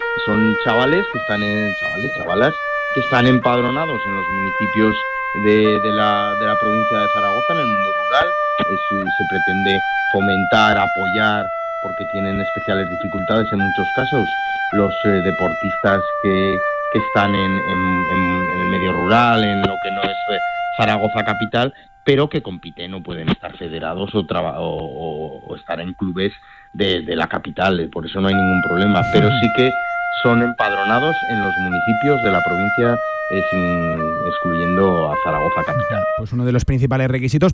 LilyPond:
\new Staff \with { instrumentName = "trumpet" } { \time 4/4 \tempo 4 = 53 ais'4 dis''4 d''4 c''4~ | c''4 d''2. | g''4 f''4 e''2 | g''4 e''4 d''4 c''4~ |
c''4 f''2 g''4~ | g''1~ | g''4 f''2 g''4 | f''4 dis''4 d''4 c''8 d''16 dis''16 | }